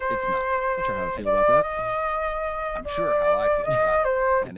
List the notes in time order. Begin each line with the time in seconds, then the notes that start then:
0.00 C5
1.25 D5
1.61 D#5
2.84 D5
3.64 D#5
4.04 C5